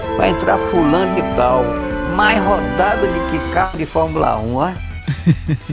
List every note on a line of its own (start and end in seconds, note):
0.00 1.08 A3
0.00 0.72 E4
0.00 2.17 A4
0.00 0.74 C5
0.72 1.44 C4
0.72 1.47 E5
1.08 1.45 G3
1.47 2.19 F#3
1.47 2.92 D4
1.47 1.81 D5
1.81 2.17 C5
2.17 2.92 G3
2.17 3.62 G4
2.17 2.90 B4
2.90 3.65 C3
2.90 3.64 E4
2.90 3.62 C5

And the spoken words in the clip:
vai entrar fulano de tal, mais rodado de que carro de Fórmula 1, ó.